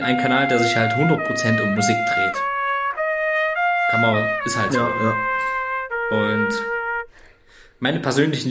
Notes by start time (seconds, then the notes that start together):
0.00 F5
1.17 D#5
1.76 F5
2.33 C#5
2.96 D#5
3.55 F5
4.13 D#5
4.40 C#5
4.73 C5
5.90 A#4